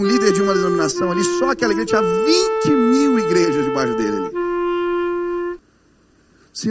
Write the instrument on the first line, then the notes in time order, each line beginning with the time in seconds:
clarinet
0.00 G4
0.92 F4
1.55 E4
1.86 A4
4.32 F4